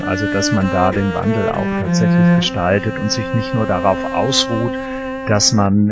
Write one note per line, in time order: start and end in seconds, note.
0.00 0.61 D4
0.62 0.92 C4
0.95 1.23 A#3
1.23 1.53 A3
1.55 1.85 G3
1.85 2.44 F3
2.44 5.65 C4